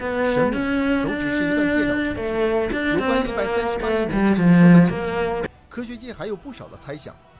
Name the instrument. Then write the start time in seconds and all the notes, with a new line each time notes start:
cello
0.00 B3
0.53 C#4
1.07 D4
2.15 A3
2.71 D4
2.99 C4
3.25 A#3
3.80 A3
4.12 G3
4.36 F3
4.89 A#3